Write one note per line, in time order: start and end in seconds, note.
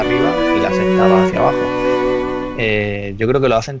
0.00 0.66 B3
0.00 0.36 D4
0.00 0.33 F#4
0.00 0.67 D5
0.34 0.67 E4
0.34 0.98 B4
0.66 1.33 F#3
0.66 1.33 F#4
0.66 1.31 C#5
0.98 1.31 A#4
1.31 2.67 B2
1.31 2.67 D4
1.31 2.69 F#4
1.31 2.64 B4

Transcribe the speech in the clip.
arriba y la sexta va hacia abajo. Eh, yo creo que lo hacen